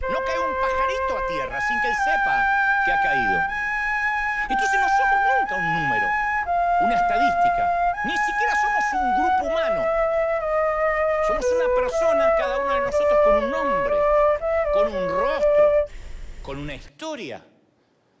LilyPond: \new Staff \with { instrumentName = "flute" } { \time 4/4 \tempo 4 = 121 c''2. gis''4 | g''2. gis''4~ | gis''4 g''2 gis''4~ | gis''4 f''2. |
gis''2 fis''4 e''4~ | e''4 dis''2 b'4 | e''4 cis''4 d''4 cis''4 | d''4 e''8 d''8 cis''4 d''4 | }